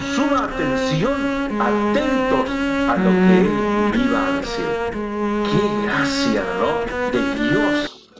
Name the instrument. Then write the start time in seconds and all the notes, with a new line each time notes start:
cello
0.00 C#4
0.51 C4
1.02 C#4
1.50 G#3
1.98 C4
2.46 C#4
2.96 F#3
3.44 G#3
3.95 C#4
4.43 A#3
4.93 G#3
5.91 C#4
6.37 A#3
6.91 B3
7.13 C#4
7.36 D4